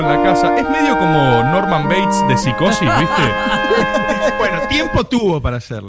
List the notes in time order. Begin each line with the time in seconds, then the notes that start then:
0.00 D4 F4 A#4 F5
0.60 D#4 G5
1.82 G3 A#5
2.42 G#3 C5 G#5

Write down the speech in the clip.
en la casa. Es medio como Norman Bates de psicosis, ¿viste? Bueno, tiempo tuvo para hacerlo.